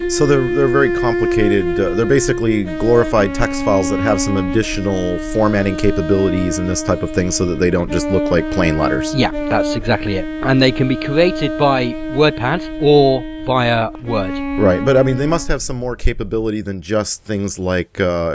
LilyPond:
\new Staff \with { instrumentName = "viola" } { \time 4/4 \tempo 4 = 124 f'1~ | f'4. dis'4 cis'4.~ | cis'4. dis'2~ dis'8~ | dis'1~ |
dis'16 d'4 dis'2 d'8.~ | d'16 dis'2.~ dis'8.~ | dis'1~ | dis'4 cis'2. | }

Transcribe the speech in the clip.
So they're they're very complicated. Uh, they're basically glorified text files that have some additional formatting capabilities and this type of thing, so that they don't just look like plain letters. Yeah, that's exactly it. And they can be created by WordPad or via Word. Right, but I mean, they must have some more capability than just things like uh,